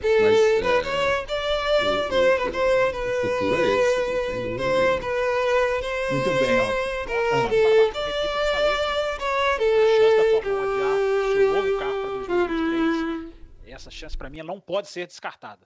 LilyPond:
\new Staff \with { instrumentName = "violin" } { \time 4/4 \tempo 4 = 144 a'4. b'8 cis''4 d''4~ | d''4 c''8. b'16 c''4 b'4~ | b'2. c''4 | b'2 c''2~ |
c''4 ais'4 a'4 d''4~ | d''2 cis''4 a'4~ | a'4 g'2.~ | g'4. f'8 e'2 | }